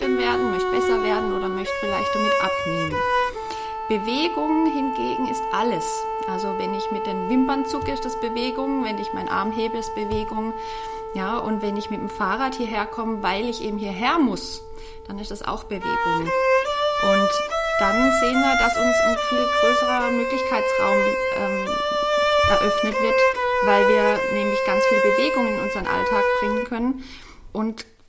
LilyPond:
\new Staff \with { instrumentName = "violin" } { \time 4/4 \tempo 4 = 72 fis'2 cis''4. b'8 | a'1~ | a'1~ | a'1~ |
a'2. ais'8 c''8 | d''4 e''4 f''8 e''8 d''4 | c''2 d''4. c''8 | b'4 c''2 b'4 | }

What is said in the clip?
drin werden, möchte besser werden oder möchte vielleicht damit abnehmen. Bewegung hingegen ist alles. Also wenn ich mit den Wimpern zucke, ist das Bewegung, wenn ich meinen Arm hebe, ist Bewegung. Ja, und wenn ich mit dem Fahrrad hierher komme, weil ich eben hierher muss, dann ist das auch Bewegung. Und dann sehen wir, dass uns ein viel größerer Möglichkeitsraum ähm, eröffnet wird, weil wir nämlich ganz viel Bewegung in unseren Alltag bringen können und